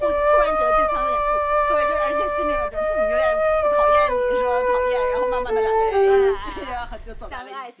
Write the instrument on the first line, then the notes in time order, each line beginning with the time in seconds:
flute
0.00 D5
0.44 D#5
0.87 D5
2.73 D#5
3.63 D5
4.08 B4
5.48 A4
5.91 G4